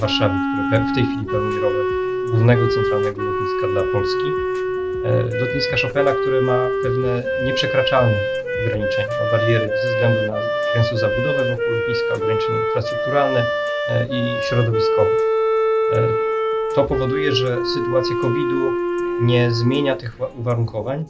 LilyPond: \new Staff \with { instrumentName = "clarinet" } { \time 4/4 \tempo 4 = 96 cis'2 fis'2 | g'4 fis'2.~ | fis'8 b'4 g'2 c''8~ | c''4. b'8 c''8 d''4 c''8~ |
c''8 d''4 c''4 ais'4 a'8~ | a'8 d''2 cis''4 a'8~ | a'2. g'4 | f'1 | }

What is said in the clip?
Warszawie, które w tej chwili pełni rolę głównego centralnego lotniska dla Polski. E, lotniska Chopina, które ma pewne nieprzekraczalne ograniczenia, ma bariery ze względu na gęstą zabudowę wokół lotniska, ograniczenia infrastrukturalne e, i środowiskowe. To powoduje, że sytuacja COVID-u nie zmienia tych uwarunkowań,